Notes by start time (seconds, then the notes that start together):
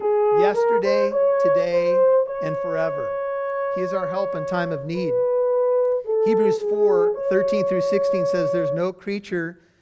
0.00 G#4
0.54 A#4
0.83 C5
1.11 C#5
1.70 C5
2.26 C#5
4.93 B4
6.04 A4
6.58 G#4
7.14 C#5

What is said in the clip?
yesterday, today, and forever. He is our help in time of need. Hebrews 4 13 through 16 says, There's no creature